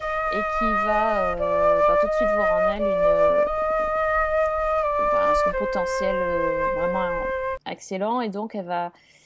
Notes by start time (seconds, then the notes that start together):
0.00 D#5
1.38 D5
2.04 D#5
2.77 D5
3.45 D#5
4.83 D5
5.52 C5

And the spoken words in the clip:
et qui va bah, tout de suite voir en elle une, bah, son potentiel vraiment excellent et donc elle va